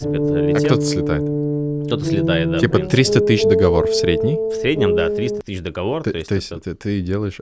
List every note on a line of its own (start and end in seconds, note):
0.01 2.02 D3
2.02 2.69 E3
2.70 3.03 F#3
3.03 3.37 G#3
3.37 4.72 A3
4.74 5.41 G#3